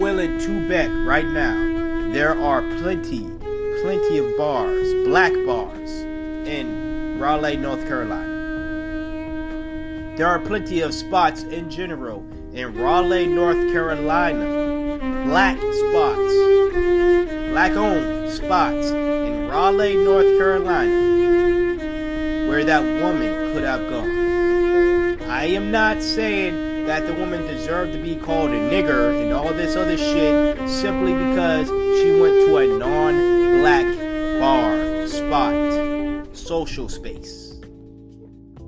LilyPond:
\new Staff \with { instrumentName = "viola" } { \time 4/4 \tempo 4 = 53 e'2. gis'4 | fis'4 dis'2.~ | dis'2.~ dis'16 f'8.~ | f'16 d'4 c'8 gis'8 g'8 f'8 dis'8.~ |
dis'16 d'4 g'4 f'4 dis'8.~ | dis'4~ dis'16 f'4 dis'4.~ dis'16~ | dis'4 d'4 dis'8 d'8 c'4 | g'4 f'4 dis'4 d'4 | }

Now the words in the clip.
willing to bet right now there are plenty, plenty of bars, black bars, in Raleigh, North Carolina. There are plenty of spots in general in Raleigh, North Carolina. Black spots, black owned spots in Raleigh, North Carolina, where that woman could have gone. I am not saying that the woman deserved to be called a nigger and all this other shit simply because she went to a non black bar, spot, social space.